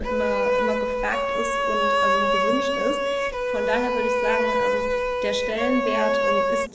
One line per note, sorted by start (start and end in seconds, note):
0.03 1.11 B4
1.11 3.31 C#5
3.31 5.54 B4
5.57 6.67 C#5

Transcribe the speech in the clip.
immer, immer gefragt ist und ähm, gewünscht ist. Von daher würde ich sagen, ähm, der Stellenwert ähm, ist